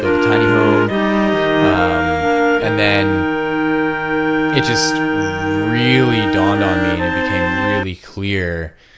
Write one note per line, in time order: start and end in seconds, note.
0.00 0.43 A#3
0.00 0.89 D4
0.00 0.88 F4
0.00 0.88 A#4
0.45 0.89 G#3
0.88 1.32 G3
0.88 2.18 D#4
0.88 1.76 G4
0.88 1.74 D#5
1.32 1.74 D#3
1.74 2.61 A#3
1.74 6.98 A#4
1.74 2.61 F5
2.18 2.60 D4
2.60 6.11 D#3
2.60 7.82 D#4
2.60 6.96 G5
6.13 6.55 D#4
6.55 6.97 D4
6.97 7.83 C4
6.97 7.83 C5
6.97 7.83 A5